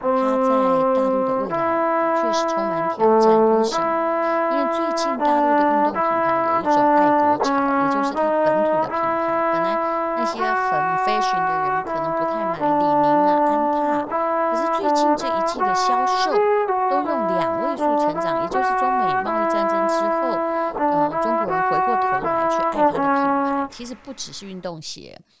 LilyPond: \new Staff \with { instrumentName = "trombone" } { \time 4/4 \tempo 4 = 81 c'2 e'2 | a4 e'2 d'4 | e'4 d'4 cis'4 dis'4 | e'2 fis'2 |
e'4 d'2 e'4 | d'8 e'8 fis'4 gis'8 fis'8 e'4 | d'8 e'8 fis'4 e'2 | d'8 e'8 fis'4 e'8. d'16 cis'4 | }